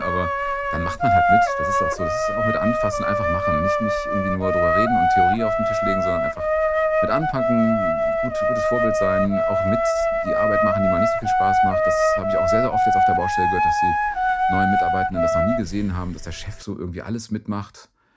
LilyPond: \new Staff \with { instrumentName = "flute" } { \time 4/4 \tempo 4 = 123 cis''2 f''4 cis''4 | dis''2 d''2~ | d''4 dis''4 fis''4 e''4~ | e''4 dis''4. e''16 fis''16 e''4~ |
e''4 dis''2 e''4~ | e''4 dis''4 e''4 fis''4 | dis''4 e''4 fis''4 gis''4~ | gis''4 fis''2 e''4 | }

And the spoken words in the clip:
Aber dann macht man halt mit. Das ist auch so. Das ist auch mit anfassen, einfach machen. Nicht, nicht irgendwie nur drüber reden und Theorie auf den Tisch legen, sondern einfach mit anpacken, gut, gutes Vorbild sein, auch mit die Arbeit machen, die mal nicht so viel Spaß macht. Das habe ich auch sehr, sehr oft jetzt auf der Baustelle gehört, dass die neuen Mitarbeitenden das noch nie gesehen haben, dass der Chef so irgendwie alles mitmacht.